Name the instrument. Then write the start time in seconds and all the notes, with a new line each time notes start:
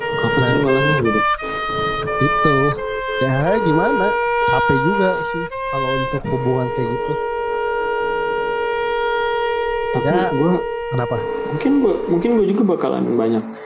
oboe
0.00 A#4
0.66 C5
1.04 D5
1.37 D#5
2.06 D5
2.77 C5
3.45 A#4
5.50 C5
6.24 A#4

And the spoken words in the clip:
Kapan Nah. sih ngalahnya gitu. itu ya gimana capek juga sih kalau untuk hubungan kayak gitu Tapi Ya. gue kenapa mungkin gue mungkin gue juga bakalan banyak.